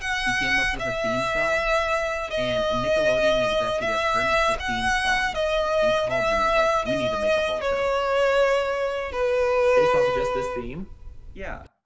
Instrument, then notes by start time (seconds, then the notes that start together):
violin
0.00 F#5
0.79 E5
2.30 D#5
3.81 E5
4.59 F#5
5.34 D#5
6.10 E5
6.85 D#5
7.61 C#5
9.12 B4